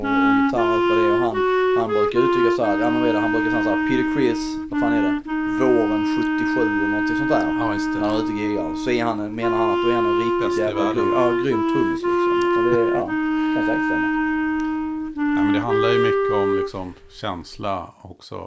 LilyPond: \new Staff \with { instrumentName = "clarinet" } { \time 4/4 \tempo 4 = 115 cis'4 f'4. fis'4 gis'8 | f'4 dis'2.~ | dis'4 d'4 dis'2~ | dis'1~ |
dis'2 f'2~ | f'8 e'8 f'4 e'4 f'4~ | f'4 dis'2.~ | dis'4 d'4 g'2 | }